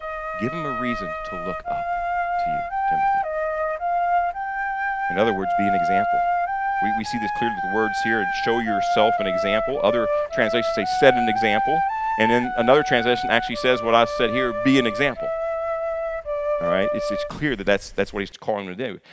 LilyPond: \new Staff \with { instrumentName = "flute" } { \time 4/4 \tempo 4 = 111 dis''2. f''4~ | f''4 g''4 dis''4 f''4 | g''2 f''2 | g''4 gis''4 g''2 |
f''4 e''4 d''4 e''4 | fis''4 g''4 a''4 fis''4~ | fis''4 d''2. | e''2 d''2 | }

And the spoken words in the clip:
Give them a reason to look up to you, Timothy. In other words, be an example. We, we see this clearly with words here and show yourself an example. Other translations say set an example. And then another translation actually says what I said here be an example. All right? It's, it's clear that that's, that's what he's calling them to do.